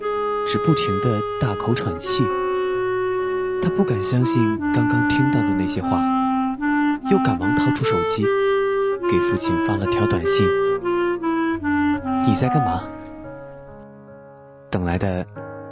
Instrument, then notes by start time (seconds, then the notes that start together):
clarinet
0.00 G#4
2.03 F#4
4.19 E4
4.57 D4
5.79 C4
6.57 D4
7.01 C4
7.38 D4
7.79 A4
8.19 G4
8.99 F4
9.40 E4
9.82 F4
10.21 G4
10.81 F4
11.18 E4
11.59 D4
12.01 C4
12.40 B3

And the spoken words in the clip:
只不停的大口喘气。他不敢相信刚刚听到的那些话，又赶忙掏出手机，给父亲发了条短信：“你在干嘛？”等来的